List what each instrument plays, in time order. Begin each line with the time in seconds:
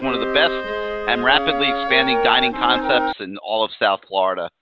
0.00 bassoon C4, clarinet G4, oboe C5, flute D#5
0.63 bassoon G#3, clarinet G#4
1.25 bassoon C#4, oboe C#5, flute F5
1.88 bassoon A#3, clarinet A#4, flute G5
2.50 bassoon C4, clarinet D#4, oboe C5, flute G#5
2.82 oboe A#4, flute G5